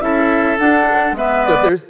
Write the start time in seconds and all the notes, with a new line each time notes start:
0.00 C#4 E4 A4 E5
0.58 D4 F#5
1.12 G#3 B3 B4 E5
1.44 D5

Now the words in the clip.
week, verses 1 through 4. So, if there's